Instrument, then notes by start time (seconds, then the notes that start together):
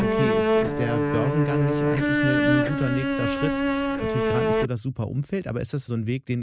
cello
0.00 A3
0.65 D3
1.99 D4
2.68 C#4
3.98 A3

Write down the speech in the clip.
okay, ist, ist der Börsengang nicht eigentlich eine, ein guter nächster Schritt? Ist natürlich gerade nicht so das super Umfeld, aber ist das so ein Weg, den